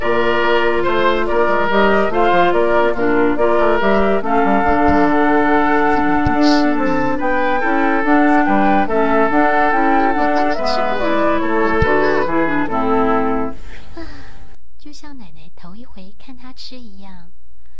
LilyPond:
<<
  \new Staff \with { instrumentName = "flute" } { \time 4/4 \tempo 4 = 142 d''2 c''4 d''4 | dis''4 f''4 d''4 ais'4 | d''4 e''4 f''2 | fis''1 |
a''4 g''2 fis''4 | g''4 e''4 fis''4 g''4 | fis''4 e''4 d''4 cis''4 | b'2 a'2 | }
  \new Staff \with { instrumentName = "oboe" } { \time 4/4 ais'2 c''4 ais'4~ | ais'4 c''4 ais'4 f'4 | ais'2 a'2~ | a'1~ |
a'4 b'4 a'2 | b'4 a'2.~ | a'4 b'2 a'4~ | a'4 gis'4 e'2 | }
  \new Staff \with { instrumentName = "clarinet" } { \time 4/4 f'1 | g'4 f'2 d'4 | f'4 g'4 cis'4 d'4~ | d'1~ |
d'2 e'4 d'4~ | d'4 cis'4 d'4 e'4 | d'4 b4 e'2 | fis'4 e'8 d'8 c'2 | }
  \new Staff \with { instrumentName = "bassoon" } { \time 4/4 ais,4 ais4 a4 ais8 gis8 | g4 a8 f8 ais4 ais,4 | ais8 a8 g4 a8 g8 d4~ | d2. d'4 |
c'4 b4 cis'4 d'4 | g4 a4 d'4 cis'4 | d'4 gis2 a4 | d4 e4 a,2 | }
>>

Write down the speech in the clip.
奶奶看孙子没动手，问他：“呃，乖乖，你怎么不吃呢？”小男孩回奶奶：“哦，我刚刚吃过了，我不饿。”啊，就像奶奶头一回看他吃一样，